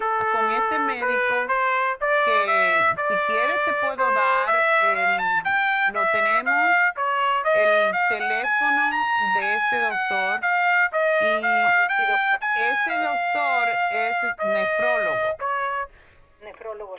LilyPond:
\new Staff \with { instrumentName = "trumpet" } { \time 4/4 \tempo 4 = 121 a'2 b'4 c''4 | d''4 e''4 d''2 | c''4 e''4 f''8 a''8 g''4 | e''4 f''4 cis''4 dis''4 |
f''8 fis''8 gis''4 ais''4 gis''4 | fis''4 f''4 dis''4 f''4 | g''4 gis''4 f''2~ | f''4 dis''2 cis''4 | }